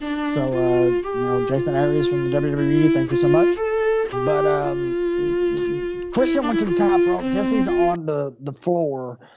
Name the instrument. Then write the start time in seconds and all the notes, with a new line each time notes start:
viola
0.00 D4
0.52 F4
1.03 G4
1.54 F4
2.56 E4
3.10 F4
3.56 A4
4.11 G4
4.61 F4
6.18 E4
6.42 D4
6.52 E4
6.67 F4
7.19 C4
7.67 F4